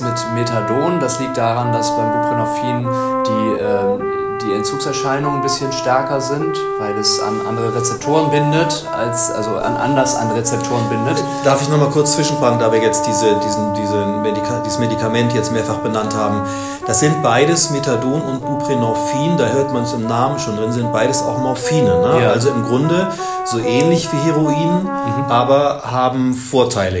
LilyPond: \new Staff \with { instrumentName = "trombone" } { \time 4/4 \tempo 4 = 75 e'2 d'4. c'8~ | c'8 b8 g'4. f'8 e'4 | g'2 d'4 e'4 | d'4 cis'2 d'4~ |
d'1 | cis'4 fis'4 e'4 d'4~ | d'4 e'4 d'4 b4 | cis'8 e'8 fis'8 b8 e'8 d'8 cis'4 | }